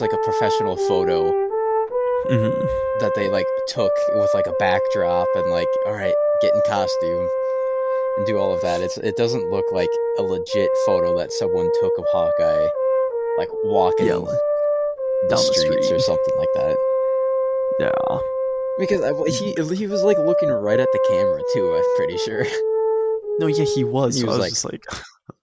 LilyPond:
\new Staff \with { instrumentName = "horn" } { \time 4/4 \tempo 4 = 80 a'4 g'4 a'8 b'8 c''4~ | c''4 d''4 c''2 | d''4 c''2. | ais'2 c''4 ais'4 |
d''4 c''8 ais'8 a'4 d''4 | c''1~ | c''2~ c''8 d''4 c''8~ | c''8 b'4 a'16 gis'16 a'4 gis'4 | }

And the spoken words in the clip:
like a professional photo Mm-hmm. that they like took with like a backdrop and like all right get in costume and do all of that. It's it doesn't look like a legit photo that someone took of hawkeye like walking the down the streets or something like that Yeah. because I, he he was like looking right at the camera too i'm pretty sure No, yeah, he was. He so was like- just like,